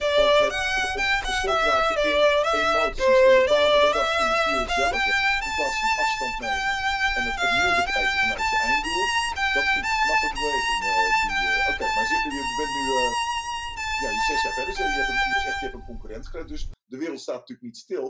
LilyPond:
\new Staff \with { instrumentName = "violin" } { \time 4/4 \tempo 4 = 122 d''4 fis''4 g''8 fis''8 e''4 | d''4 e''4 c''4 d''4 | e''4. f''8 g''4 a''4~ | a''4 g''2 f''4 |
g''4 a''4 ais''4 g''4 | a''4 ais''4 a''4 g''4 | a''4 ais''2. | a''2 g''2 | }